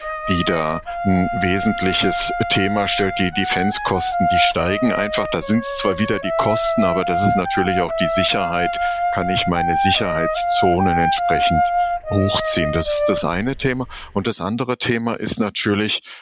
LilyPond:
\new Staff \with { instrumentName = "flute" } { \time 4/4 \tempo 4 = 145 dis''2 f''2~ | f''1 | fis''4 gis''8 fis''8 f''4 dis''4~ | dis''4 cis''2 e''4~ |
e''4 f''4 g''8 f''8 e''4 | f''2. g''4 | dis''4 f''4 g''4 f''4~ | f''4 dis''2 d''4 | }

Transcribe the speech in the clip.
die da ein wesentliches Thema stellt. Die Defense-Kosten, die steigen einfach. Da sind es zwar wieder die Kosten, aber das ist natürlich auch die Sicherheit. Kann ich meine Sicherheitszonen entsprechend hochziehen? Das ist das eine Thema. Und das andere Thema ist natürlich